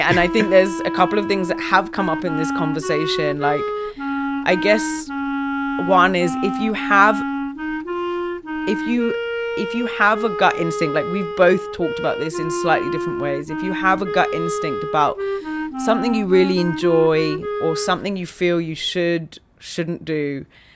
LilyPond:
\new Staff \with { instrumentName = "clarinet" } { \time 4/4 \tempo 4 = 107 e'2.~ e'8 dis'8 | cis'4 fis'4 gis'4 cis'4 | dis'4 cis'2 c'4 | cis'4. dis'8 f'4 dis'4 |
ais'2 gis'2~ | gis'4 ais'4 f'2 | dis'4 gis'2 g'8 dis'8 | c'4 cis'8 dis'8 f'8 fis'8 gis'4 | }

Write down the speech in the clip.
And I think there's a couple of things that have come up in this conversation. Like, I guess one is if you have, if you, if you have a gut instinct, like we've both talked about this in slightly different ways, if you have a gut instinct about something you really enjoy or something you feel you should, shouldn't do,